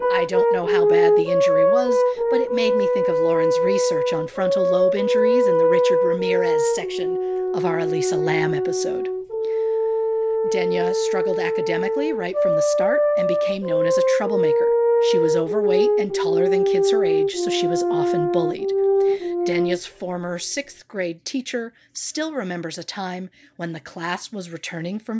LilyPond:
\new Staff \with { instrumentName = "horn" } { \time 4/4 \tempo 4 = 97 b'8 ais'8 gis'4 cis''4 b'8 ais'8 | b'2. cis''4 | b'2 ais'4 fis'4~ | fis'2. a'4~ |
a'1 | d''2 c''4 ais'4~ | ais'4 gis'4 g'2 | f'2 g'4 f'4 | }